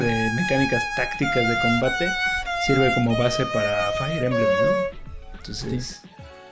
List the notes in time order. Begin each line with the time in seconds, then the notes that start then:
0.00 G#5
1.21 F5
1.82 F#5
2.45 F5
3.09 D#5
4.30 C#5